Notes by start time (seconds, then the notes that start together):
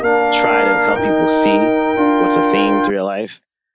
0.00 A#3 D4 A#4 F5
0.96 D#4 G5
1.96 D4 F4